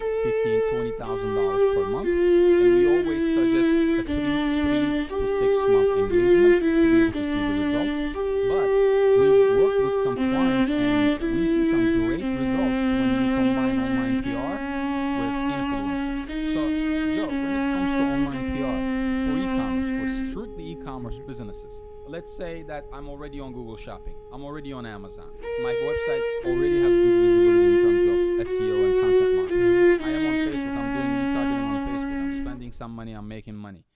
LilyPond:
\new Staff \with { instrumentName = "viola" } { \time 4/4 \tempo 4 = 59 a'4 g'4 f'4 e'4 | d'4 g'4 f'8 e'8 d'4 | g'2 c'8 d'8 e'4 | c'2 cis'2 |
dis'4 cis'4 c'2 | gis'1~ | gis'4 ais'4 f'2 | fis'4 f'8 dis'8 cis'2 | }